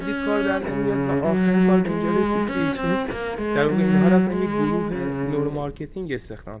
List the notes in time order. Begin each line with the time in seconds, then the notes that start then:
0.00 C#4
0.67 C#3
1.23 F#3
1.87 G#3
2.48 C#4
2.76 C4
3.11 A#3
3.37 G#3
3.70 F#3
4.30 G#3
4.91 C#3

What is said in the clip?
دید کار در نمیاد و آخر کار به اینجا رسید که ایشون در واقع اینها رفتن یه گروه neuromarketing استخدام